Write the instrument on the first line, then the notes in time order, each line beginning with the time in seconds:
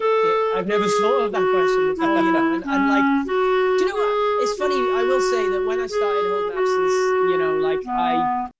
clarinet
0.00 A4
0.67 G#4
1.31 F#4
1.95 E4
2.64 C#4
3.25 F#4
3.91 G#4
4.57 F#4
5.88 G#4
6.52 F#4
7.82 B3